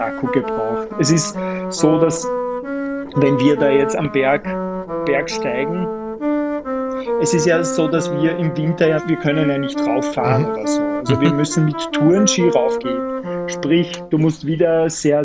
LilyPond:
\new Staff \with { instrumentName = "bassoon" } { \time 4/4 \tempo 4 = 136 cis'8 b8 a4 gis4 fis4 | e4 b4 cis'4 b4 | a4 gis4 fis4 e4 | a2 d'4 c'4 |
ais4 c'4 f2 | f'4 cis'4 d'4 a4 | d'4 e'4 f'8 e'8 d'8 c'8 | ais4 c'4 f2 | }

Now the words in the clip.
Akku gebraucht. Es ist so, dass wenn wir da jetzt am Berg, Berg steigen, es ist ja so, dass wir im Winter ja, wir können ja nicht rauffahren mhm. oder so. Also wir müssen mit Tourenski raufgehen. Sprich, du musst wieder sehr,